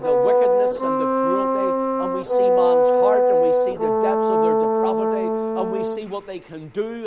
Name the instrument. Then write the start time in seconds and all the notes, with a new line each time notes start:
trombone
0.00 B3
0.75 C4
2.25 B3
3.75 A3